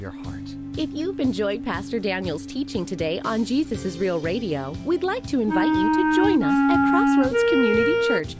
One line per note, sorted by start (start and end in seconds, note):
0.00 5.45 C#4
5.47 6.37 D#4
6.37 7.28 C#4
7.30 8.20 A#4